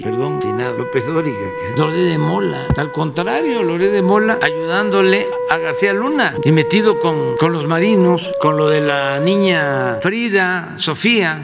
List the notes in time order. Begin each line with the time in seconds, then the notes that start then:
0.01 F#4
0.61 B4
3.14 A#4
3.79 B4
6.32 A#4
7.58 B4
8.21 C#5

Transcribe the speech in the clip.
Perdón, finado, López Dóriga. Loré de Mola. Al contrario, Loré de Mola ayudándole a García Luna y metido con, con los marinos, con lo de la niña Frida, Sofía.